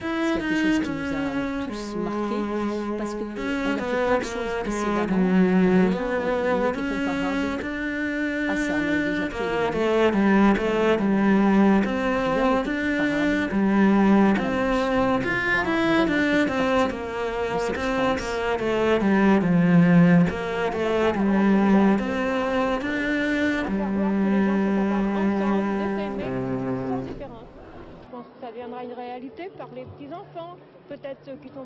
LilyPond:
\new Staff \with { instrumentName = "cello" } { \time 4/4 \tempo 4 = 71 e'8 dis'8 cis'4 gis2 | cis'8 b8 ais8 gis8 fis4 b4 | cis'4 d'2 ais8 a8 | g8 a8 g4 c'4 d'4 |
g4 c'4 f'8 e'8 d'8 c'8 | ais4 c'8 ais8 a8 g8 f4 | ais8 a8 g4 c'4 d'4 | g2. c4 | }